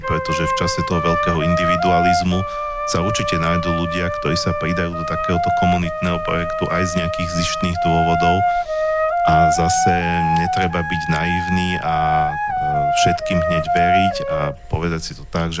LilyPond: \new Staff \with { instrumentName = "flute" } { \time 4/4 \tempo 4 = 132 c''2 d''4 dis''4 | f''4 d''2.~ | d''2~ d''8. dis''4 f''16~ | f''8. dis''2.~ dis''16~ |
dis''4 f''2 dis''4 | f''4 fis''4 gis''4 fis''8 gis''8~ | gis''2 fis''4 gis''8 fis''8 | f''4 dis''4 f''4 cis''4 | }